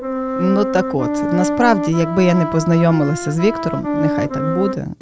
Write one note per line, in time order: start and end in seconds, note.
0.00 0.95 C4
0.97 1.91 D4
1.91 2.87 E4
2.87 3.35 F4
3.37 3.82 E4
3.82 4.28 D4
4.28 4.76 C4